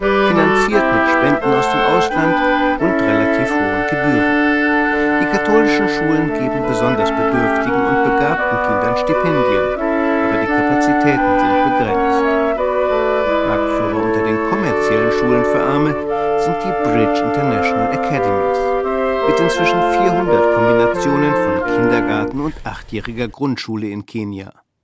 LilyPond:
<<
  \new Staff \with { instrumentName = "flute" } { \time 4/4 \tempo 4 = 86 d''4 e''4 fis''4 g''4 | e''4 fis''2.~ | fis''4 e''2 fis''4 | d''2 e''4 fis''4 |
g''4 fis''8 e''8 d''2 | cis''4 d''2 f''4~ | f''2. e''4 | f''4 d''4 c''4 ais'4 | }
  \new Staff \with { instrumentName = "oboe" } { \time 4/4 b'8 a'8 g'4 c''4 b'4 | a'1~ | a'4. b'8 a'8 g'8 fis'4~ | fis'4 b'4 a'2 |
b'4 cis''4 b'2 | a'2. d''4~ | d''2. c''4~ | c''4 ais'4 a'4 f'4 | }
  \new Staff \with { instrumentName = "clarinet" } { \time 4/4 g'8 fis'8 e'4 a'4 d'4 | e'4 d'2.~ | d'2 cis'2 | b4 fis'4 e'4 d'4~ |
d'4 cis'4 fis'4 e'4~ | e'4 fis'2 a'4~ | a'2 g'2 | f'2~ f'8 dis'8 d'4 | }
  \new Staff \with { instrumentName = "bassoon" } { \time 4/4 g4 c'8 b8 a4 b4 | cis'4 d'2 d4~ | d4 a2 ais4 | b2 cis'4 d'4 |
b4 ais4 b8 a8 gis4 | a4 d2. | d'4 c'4 b4 c'8 ais8 | a4 ais4 f4 ais,4 | }
>>